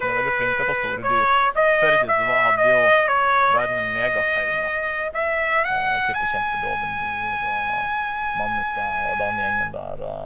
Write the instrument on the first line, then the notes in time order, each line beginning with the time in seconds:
trumpet
0.00 B4
1.02 C#5
1.55 D#5
2.07 E5
2.57 D#5
3.08 C#5
3.58 D#5
5.13 E5
5.64 F#5
6.14 G#5